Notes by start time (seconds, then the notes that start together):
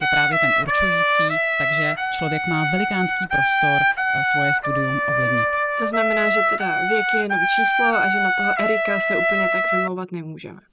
0.01 F#5
0.31 E5
0.66 D5
1.29 E5
1.97 F#5
3.29 G5
3.96 F#5
4.62 D5
5.92 E5
6.59 F#5
7.29 G5
7.92 F#5
8.57 E5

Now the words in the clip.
je právě ten určující, takže člověk má velikánský prostor eh, svoje studium ovlivnit. To znamená, že teda věk je jenom číslo a že na toho Erika se úplně tak vymlouvat nemůžeme.